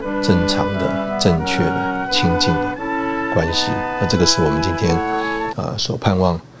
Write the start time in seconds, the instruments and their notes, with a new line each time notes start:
0.00 bassoon G3, clarinet D4, oboe B4, flute B4
0.71 clarinet C#4, flute E5
1.06 clarinet B3
1.37 bassoon F#3, clarinet C#4, oboe A#4, flute F#5
2.07 bassoon B3, clarinet D4, oboe B4
2.74 bassoon C#4, clarinet E4, oboe A4, flute A5
3.46 clarinet B3, bassoon D#4, oboe B4
4.15 bassoon E4, clarinet E4, flute G#5
4.83 bassoon A3, oboe C#5, flute F#5
5.21 flute G#5
5.38 flute A5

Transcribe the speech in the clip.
正常的、正确的、亲近的关系。那这个是我们今天啊所盼望